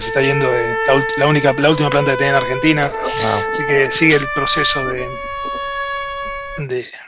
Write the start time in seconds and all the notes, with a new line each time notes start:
0.00 A4
1.67 B4
2.91 A4
4.11 D5
4.96 C#5